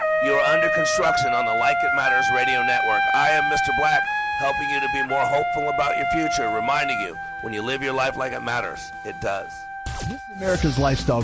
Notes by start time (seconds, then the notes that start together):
0.00 D#5
1.03 F5
2.04 G5
4.04 G#5
5.08 F5
7.10 G5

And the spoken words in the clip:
You are under construction on the Like It Matters radio network. I am Mr. Black, helping you to be more hopeful about your future, reminding you when you live your life like it matters, it does. This is America's Lifestyle